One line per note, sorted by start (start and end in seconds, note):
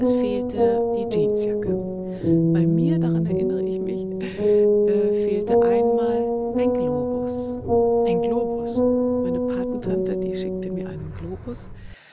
0.00 0.55 B3
0.57 1.10 A#3
1.10 1.64 G#3
1.66 2.20 F#3
2.23 3.27 E3
3.27 4.36 F#3
4.37 5.46 G#3
5.47 6.54 A#3
6.54 7.63 B3
7.68 8.74 A#3
8.74 9.83 B3
9.84 10.93 F#3